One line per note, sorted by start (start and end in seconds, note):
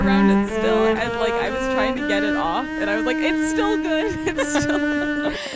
0.00 0.48 G3
0.49 0.97 A3
0.97 1.45 A#3
1.47 1.96 C4
1.97 2.44 D4
2.44 4.35 D#4
4.35 5.33 D4